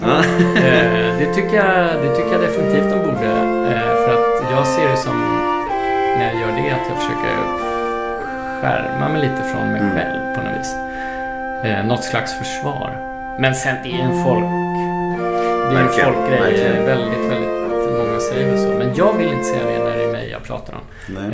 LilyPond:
<<
  \new Staff \with { instrumentName = "flute" } { \time 4/4 \tempo 4 = 95 c''2. d''4 | dis''4 f''2 a''4 | ais''4 g''4 a''2 | g''1~ |
g''1~ | g''2 a''2 | f''2 dis''2 | d''4 dis''4 c''4 d''4 | }
  \new Staff \with { instrumentName = "viola" } { \time 4/4 a'2. ais'4~ | ais'4 c''4 d''4 dis''4 | d''4 c''2 d''4~ | d''4 c''2.~ |
c''1~ | c''1 | d''4. c''8 ais'4 c''4 | ais'2 c''4. ais'8 | }
  \new Staff \with { instrumentName = "horn" } { \time 4/4 f'1 | g'4 f'4 ais'4 c''4 | f'4 g'4 f'2~ | f'4 e'2.~ |
e'1~ | e'2 f'2~ | f'2 g'4 f'4~ | f'4 g'4 f'2 | }
  \new Staff \with { instrumentName = "double bass" } { \time 4/4 f2. ais8 a8 | g4 a4 ais4 c'4 | d'4 e'4 f'8 e'8 d'8 c'8 | ais4 c'2.~ |
c'1~ | c'2 f2 | ais4. a8 g4 a4 | ais8 gis8 g4 a4 ais4 | }
>>